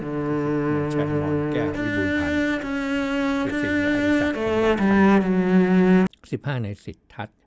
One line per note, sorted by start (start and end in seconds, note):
0.00 1.74 D3
1.74 2.61 D4
2.62 3.49 C#4
3.50 4.34 D4
4.34 4.78 A3
4.78 5.21 G3
5.21 6.07 F#3